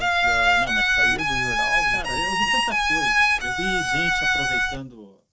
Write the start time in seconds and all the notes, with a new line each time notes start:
0.00 F5
0.66 F#5
1.18 G#5
2.04 A#5
2.71 G#5
3.40 F#5